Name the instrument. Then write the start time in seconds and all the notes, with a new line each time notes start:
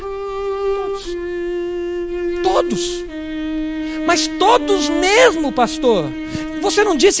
viola
0.00 G4
1.04 F4
3.08 D#4
4.57 D4
5.09 D#4